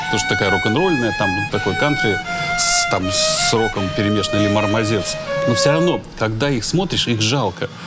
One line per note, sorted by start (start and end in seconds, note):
0.00 0.75 F#5
0.75 1.50 G#5
1.51 2.24 F#5
2.24 2.99 F5
3.02 3.36 D#5
3.36 3.55 F5
3.56 3.75 F#5
3.76 5.26 D#5
5.26 6.01 C#5